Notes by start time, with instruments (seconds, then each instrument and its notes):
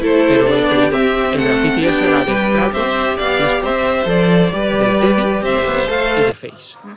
0.00 cello A3, viola E4, violin A4 C5
0.46 cello B3, viola D4, violin D5
0.69 violin G4
0.91 viola C4, cello C4, violin E5
1.34 cello A3, violin A4 F#5
1.81 cello B3, viola D4, violin G4 G5
2.26 cello G3, viola G4, violin B4
2.72 cello C4, violin C5 E5
3.16 cello B3, violin D5 F5
3.62 cello C4, violin C5 E5
4.05 cello F3, viola A4, violin D5
4.53 cello G3, viola G4, violin B4
5.42 cello C4, violin C5 E5
5.65 cello B3
5.86 cello A3, viola A4, violin F5